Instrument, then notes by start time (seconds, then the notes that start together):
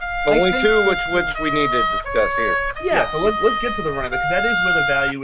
oboe
0.00 F5
1.34 D#5
2.04 C#5
2.75 D#5
4.10 F5